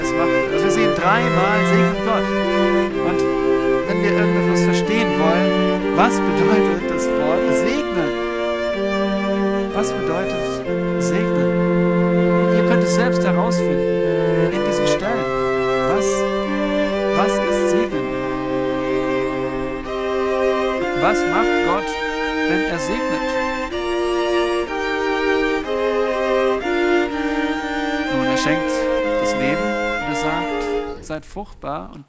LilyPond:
<<
  \new Staff \with { instrumentName = "violin" } { \time 4/4 \tempo 4 = 62 c''8 d''8 e''4 d''4 c''4~ | c''4 d''4 ais'4 c''4 | d''2 dis''4 c''4~ | c''2. d''8 e''8~ |
e''8 d''2 c''4.~ | c''8 dis''4 f''4 g''4 a''8~ | a''8 ais''4 g''4 dis''4 f''8 | g''2 f''2 | }
  \new Staff \with { instrumentName = "violin" } { \time 4/4 g'4 c''4 b'4 g'4 | a'2 g'4 f'4~ | f'4 g'2 f'4~ | f'2 a'4 b'8 c''8~ |
c''4. b'4 g'4.~ | g'8 c''4. ais'4. c''8~ | c''8 d''4 ais'4 c''4 ais'8~ | ais'4 c''2 ais'8 gis'8 | }
  \new Staff \with { instrumentName = "viola" } { \time 4/4 e'8 f'8 g'4. f'8 e'4 | f'4 d'2 c'4 | ais2. a4~ | a2 f'4. g'8~ |
g'4 d'8 g'8 f'8 dis'4.~ | dis'8 g'4 f'4 dis'4.~ | dis'8 f'4 g'4 gis'8 g'8 f'8 | d'8 dis'2~ dis'8 d'4 | }
  \new Staff \with { instrumentName = "cello" } { \time 4/4 c8 d8 e8 f8 g4 c4 | f4 fis4 g4 a4 | ais4 g4 c4 f4~ | f2~ f8 e8 d8 c8~ |
c8 g2 c4.~ | c8 c'4 d'4 dis'4 c'8~ | c'8 ais4 dis'4 c'4 d'8 | dis'8 d'8 c'8 ais8 gis4 ais4 | }
>>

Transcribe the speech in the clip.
es machte. Also wir sehen dreimal segnet Gott. Und wenn wir irgendetwas verstehen wollen, was bedeutet das Wort segnen? Was bedeutet segnen? Nun, ihr könnt es selbst herausfinden in diesen Stellen. Was, was ist segnen? Was macht Gott, wenn er segnet? Nun, er schenkt das Leben und er sagt, seid fruchtbar und